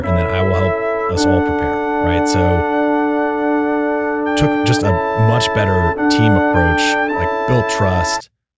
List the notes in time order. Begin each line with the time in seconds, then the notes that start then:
0.00 C#4 E4 A4 E5
1.13 D4 F#5
4.25 G5
4.82 C#4 E4 A5
5.95 D4 F#5
6.54 G5
7.08 C#4 E4 A5